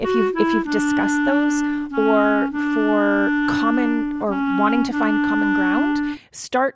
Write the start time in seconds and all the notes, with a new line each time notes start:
0.02 F#4
0.33 E4
0.64 D4
1.90 C#4
2.51 D4
4.27 C#4
4.90 D4